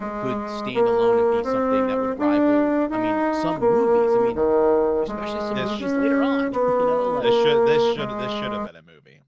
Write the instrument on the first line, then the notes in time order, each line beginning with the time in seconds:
bassoon
0.00 G#3
0.74 A#3
1.43 C4
2.18 D4
2.89 D#4
3.59 A#3
4.35 D#3
5.07 G#3
5.79 C#4
6.52 B3
7.22 A#3
7.97 G#3